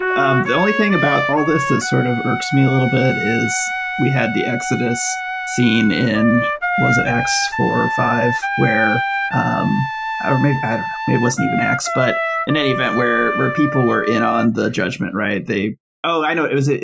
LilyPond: \new Staff \with { instrumentName = "trumpet" } { \time 4/4 \tempo 4 = 132 fis'4 cis''4 d''4 cis''4 | fis''1~ | fis''1~ | fis''4. d''4 f''4 g''8~ |
g''8 a''2 g''4.~ | g''8 a''2.~ a''8~ | a''4 f''4 e''4. d''8~ | d''1 | }